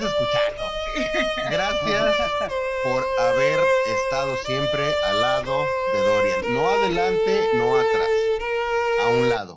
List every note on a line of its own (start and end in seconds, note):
0.00 0.49 D5
0.57 1.50 D#5
1.50 2.48 D5
2.48 4.44 C5
4.44 5.42 D5
5.45 6.42 C5
6.42 6.91 A#4
6.94 8.39 A4
8.39 9.37 A#4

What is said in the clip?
escuchando. Gracias por haber estado siempre al lado de Dorian. No adelante, no atrás a un lado,